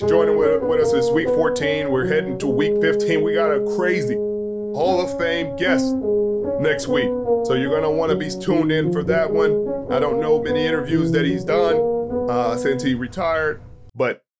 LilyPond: \new Staff \with { instrumentName = "tuba" } { \time 4/4 \tempo 4 = 149 gis4 cis'8 b8 ais4 b4 | cis'4 fis4 gis2~ | gis1 | cis'2 c'4 gis4 |
cis'4 b4 ais4 cis'4 | fis4 dis4 f8 fis8 gis4 | cis'8 b8 ais4 b4 e4 | fis8 gis8 ais4 b2 | }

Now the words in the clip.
you joining with, with us this week 14. We're heading to week 15. We got a crazy Hall of Fame guest next week. So you're going to want to be tuned in for that one. I don't know many interviews that he's done uh, since he retired, but